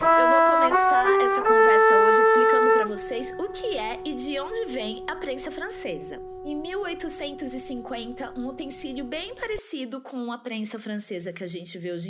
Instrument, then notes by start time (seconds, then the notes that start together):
trombone
0.01 E4
0.71 F#4
1.05 G4
1.45 A4
2.87 F#4